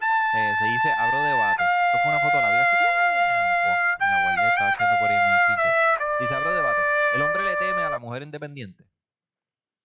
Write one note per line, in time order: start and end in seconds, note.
0.00 1.58 A5
1.58 3.98 F5
4.00 4.36 G5
4.36 4.56 F5
4.56 4.76 G5
4.79 5.57 F5
5.57 5.97 E5
5.99 7.98 D5